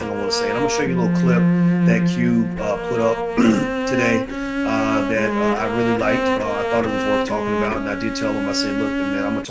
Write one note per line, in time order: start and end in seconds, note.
0.00 0.85 A#3
0.85 2.57 F3
2.58 3.42 A#3
3.42 4.28 C4
4.30 5.15 C#4
5.15 5.57 G#3
5.57 6.00 A#3
6.00 6.41 C4
6.41 6.84 A#3
6.84 7.27 C4
7.29 7.71 G#3
7.73 9.44 C#4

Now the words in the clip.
thing I want to say, and I'm to show you a little clip that Cube uh, put up today uh, that uh, I really liked. Uh, I thought it was worth talking about, and I did tell him. I said, "Look, man, I'm going to